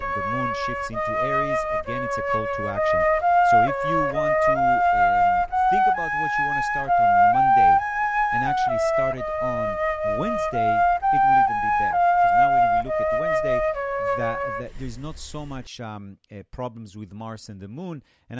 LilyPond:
\new Staff \with { instrumentName = "flute" } { \time 4/4 \tempo 4 = 131 cis''2 dis''2 | cis''2 dis''4 f''4 | cis''4 dis''4 f''2 | fis''4 gis''2 f''4 |
g''4 gis''4. fis''8 e''4 | dis''2. f''4 | g''4 gis''4 f''2 | dis''2 cis''2 | }